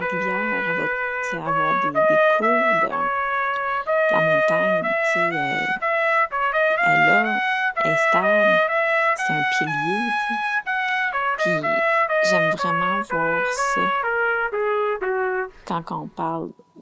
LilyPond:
\new Staff \with { instrumentName = "trumpet" } { \time 4/4 \tempo 4 = 124 b'2. cis''4 | dis''4 e''4 cis''2 | dis''2 e''4 fis''4 | e''4 cis''8 dis''8 f''4 fis''4 |
e''4 dis''4 e''4 fis''4 | gis''2 fis''4 cis''8 dis''8 | e''4 dis''4 cis''4 b'4 | cis''4 ais'4 gis'4 fis'4 | }